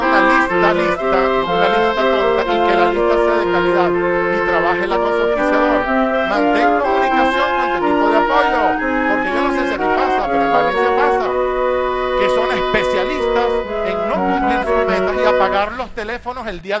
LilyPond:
<<
  \new Staff \with { instrumentName = "flute" } { \time 4/4 \tempo 4 = 123 c''4. d''8 e''4 f''4 | e''4 f''4 d''4 c''4~ | c''2 d''2 | e''4 f''4 g''4 gis''4 |
ais''4 fis''4 gis''2 | fis''4 f''4 fis''4 dis''4~ | dis''1 | e''4 fis''4 e''4 dis''4 | }
  \new Staff \with { instrumentName = "oboe" } { \time 4/4 g'4 a'8 b'8 c''2~ | c''2~ c''8 ais'4. | a'2 ais'4 g'4~ | g'4 f'4 c''2 |
ais'2 gis'4 cis''8 c''8 | ais'8 c''8 cis''2 b'4~ | b'1~ | b'4 ais'8 b'8 cis''8 ais'8 b'4 | }
  \new Staff \with { instrumentName = "clarinet" } { \time 4/4 e'4 f'4 g'4 a'4 | g'4 f'2.~ | f'2. d'4 | c'8 c''8 ais'8 gis'8 g'8 e'8 f'4~ |
f'4 dis'2 f'4 | fis'4 gis'4 fis'2~ | fis'1 | gis'4 cis'4 fis'2 | }
  \new Staff \with { instrumentName = "bassoon" } { \time 4/4 c'4 f4 c'4 f8 a8 | c'8 ais8 a4 ais4 f4~ | f2 ais4 b4 | c'4 d'4 e'8 c'8 f'4 |
d'4 dis'4 c'4 cis'4 | dis'4 cis'8 b8 ais4 b4~ | b2. ais4 | gis4 fis8 gis8 ais8 fis8 b4 | }
>>